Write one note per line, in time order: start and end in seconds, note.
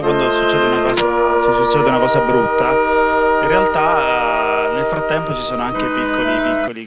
0.00 0.96 A3
0.00 1.91 F4
0.00 0.96 C5
0.00 0.95 D#5
0.96 1.92 A#3
0.96 5.72 A#4
0.96 1.92 D5
1.91 5.73 D#3
1.91 5.71 G4
1.91 6.20 D#5
5.71 6.68 G#3
5.71 6.66 D#4
5.71 6.68 B4
6.22 6.68 E5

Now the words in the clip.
quando succede cosa, ci succede una cosa brutta, in realtà nel frattempo ci sono anche piccoli, piccoli